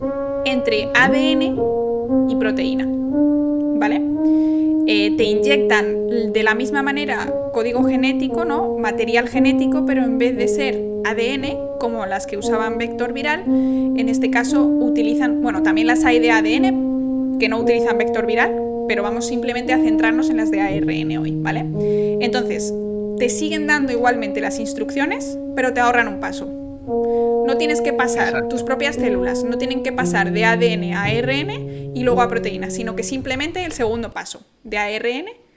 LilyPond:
\new Staff \with { instrumentName = "tuba" } { \time 4/4 \tempo 4 = 58 cis'4 c'8 ais8 c'4 d'4 | dis'4 gis2 cis'8 c'8 | ais4 c'4 gis4 cis'4 | ais4 c'4 d'4 dis'4 |
c'4 ais2 dis'4 | dis4 gis2 cis'4~ | cis'2 ais2 | b4 f4 cis4 fis4 | }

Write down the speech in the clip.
entre ADN y proteína. ¿Vale? Eh, te inyectan de la misma manera código genético, ¿no? Material genético, pero en vez de ser ADN, como las que usaban vector viral, en este caso utilizan, bueno, también las hay de ADN que no utilizan vector viral, pero vamos simplemente a centrarnos en las de ARN hoy, ¿vale? Entonces, te siguen dando igualmente las instrucciones, pero te ahorran un paso. No tienes que pasar, tus propias células no tienen que pasar de ADN a ARN y luego a proteína, sino que simplemente el segundo paso, de ARN